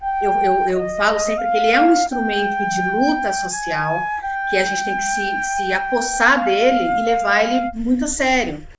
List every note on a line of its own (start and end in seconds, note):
0.00 0.71 G5
0.72 1.37 D#5
1.37 2.08 F5
2.10 3.50 G5
3.50 4.20 G#5
4.21 6.33 G5
6.34 7.75 F5